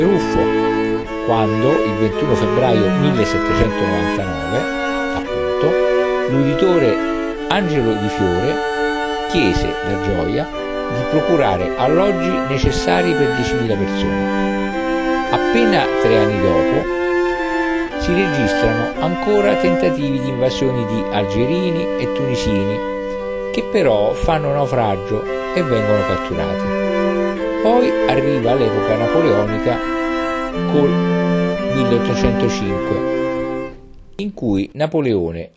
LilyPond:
<<
  \new Staff \with { instrumentName = "violin" } { \time 4/4 \tempo 4 = 57 a'4 cis''4 dis''4 e''8 gis''8 | fis''4 d''4 e''4 fis''4~ | fis''2 d''4 e''4 | fis''4 g''2. |
a''4 g''4 f''4 d''4~ | d''1 | e''4 d''4 c''4 d''4 | e''4 d''2 c''4 | }
  \new Staff \with { instrumentName = "violin" } { \time 4/4 e'4 a'2 b'4 | cis''4 b'4. a'4.~ | a'2 g'2 | a'4 b'4 c''2~ |
c''4 d''4 c''4 b'4~ | b'1 | c''4 b'4 a'4 g'8 f'8 | e'4 a'4 g'2 | }
  \new Staff \with { instrumentName = "viola" } { \time 4/4 cis'4 e'4 fis'4 e'8 dis'8 | cis'4 fis'4 e'4 d'4~ | d'2. c'4~ | c'4 d'4 e'8 f'8 g'8 e'8 |
f'8 e'8 d'4 c'4 d'4~ | d'2 g'2~ | g'4. f'8 e'4 d'4 | c'2 b4 e'4 | }
  \new Staff \with { instrumentName = "cello" } { \time 4/4 a,4 a4 gis8 fis8 gis4 | ais4 b4 cis'4 d'4~ | d'2 b4 c'4 | a4 g4 c'8 d'8 e'8 c'8 |
f'4 b4 c'4 g4~ | g1 | c'4 g4 a4 b4 | c'4 f4 g4 c4 | }
>>